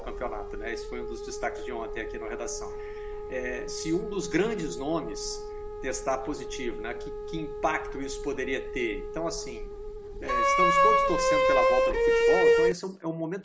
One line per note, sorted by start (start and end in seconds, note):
0.00 10.27 G#4
10.28 11.09 C#5
11.09 11.91 C5
11.94 12.72 A#4